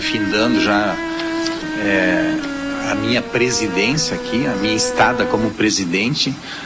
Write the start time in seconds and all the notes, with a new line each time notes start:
0.00 D#4
0.79 E4
1.59 D#4
2.38 C#4
3.15 A#3
3.95 B3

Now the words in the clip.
findando já é, a minha presidência aqui, a minha estada como presidente,